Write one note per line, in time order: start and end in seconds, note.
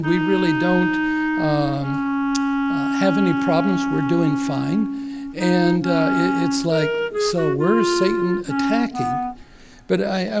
0.00 1.78 D#4
1.78 5.34 C#4
5.36 5.79 D#4
5.79 6.68 C#4
6.68 7.11 A#4
7.11 7.34 G#4
7.34 7.56 F#4
7.56 8.44 F4
8.44 8.88 C#4
8.90 9.34 B3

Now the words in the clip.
We really don't um, uh, have any problems. We're doing fine. And uh, it, it's like, so where's Satan attacking? But I, I